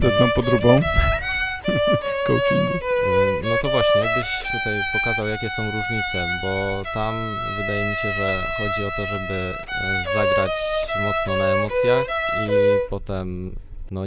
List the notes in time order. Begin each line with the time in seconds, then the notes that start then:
0.01 D5
0.42 C#5
0.60 D5
0.81 E5
1.20 F#5
1.64 D5
2.01 C#5
2.80 B4
3.43 C#5
3.64 D5
4.03 E5
4.22 F#5
4.43 G5
5.22 F#5
6.84 E5
9.67 F#5
10.05 C#5
10.45 D#5
10.88 E5
11.27 C#5
11.69 B4
12.08 E5
12.48 B4